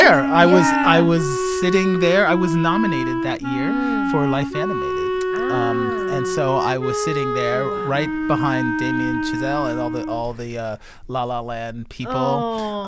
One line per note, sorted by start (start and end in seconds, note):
0.00 1.13 C#4
1.13 2.24 F#4
2.24 3.37 E4
3.40 4.50 C#4
4.50 6.77 F#4
6.78 7.91 G#4
7.93 10.20 D#4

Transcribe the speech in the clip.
there. I was I was sitting there. I was nominated that year Hmm. for Life Animated, um, Ah. and so I was sitting there Oh, right behind Damien Chazelle and all the all the uh, La La Land people, Oh.